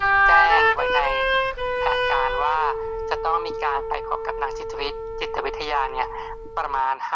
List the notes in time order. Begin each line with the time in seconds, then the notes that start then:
0.00 G4
0.49 A4
0.78 B4
1.02 C5
1.57 B4
2.57 A4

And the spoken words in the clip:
แจ้งไว้ในแผนการว่าจะต้องมีการไปพบกับนักจิตวิทจิตวิทยาเนี่ยประมาณ